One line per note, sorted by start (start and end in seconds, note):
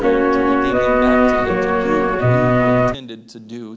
0.00 0.70 A#3
0.00 0.73 C#4
0.00 2.95 F#4
0.00 0.72 C#5
0.70 1.44 B3
0.70 1.46 D#5
0.77 1.46 B3
1.46 2.21 F#3
1.46 2.19 A#3
1.46 2.20 C#5
2.20 2.95 B2
2.20 2.93 B3
2.20 2.93 D#5